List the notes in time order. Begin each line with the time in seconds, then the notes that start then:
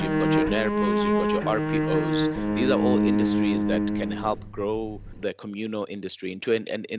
0.00 D#3
0.47 G#3
1.42 D#3
2.35 G#2